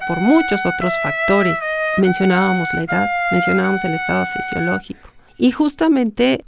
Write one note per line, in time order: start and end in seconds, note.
0.00 0.80 F#5
0.80 1.61 E5
1.61 2.01 D#5
2.03 2.84 F#5
2.87 3.62 F5
3.62 4.83 F#5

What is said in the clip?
por muchos otros factores. Mencionábamos la edad, mencionábamos el estado fisiológico, y justamente